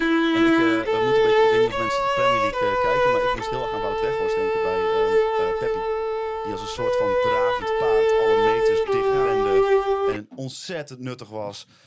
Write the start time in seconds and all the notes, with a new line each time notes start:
0.00 E4
0.85 A4
1.71 C#5
2.52 B4
3.39 A4
6.77 B4
7.61 A4
8.87 G4